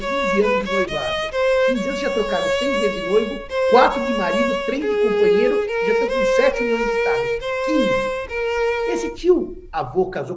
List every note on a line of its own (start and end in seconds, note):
0.00 0.41 C#5
0.41 0.63 B4
0.65 0.87 C#5
0.87 1.31 D#5
1.31 1.75 C5
1.75 3.49 C#5
3.49 3.90 C5
3.90 4.77 C#5
4.81 5.68 G#4
5.68 6.09 A#4
6.09 6.52 C5
6.52 7.39 A#4
7.40 8.27 C5
8.28 9.15 A#4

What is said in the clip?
15 anos de noivado. 15 anos já trocaram seis vezes de noivo, quatro de marido, três de companheiro e já estão com sete uniões estáveis. 15. Esse tio avô casou